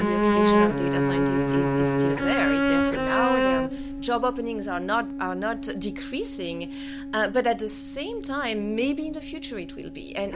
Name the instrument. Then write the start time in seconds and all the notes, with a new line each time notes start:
cello
0.00 G#3
0.70 C#3
2.19 C#4
2.95 C4
3.66 C#4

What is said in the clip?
the occupation of data scientists, is, is still there. It's there for now. Their job openings are not are not decreasing, uh, but at the same time, maybe in the future it will be, and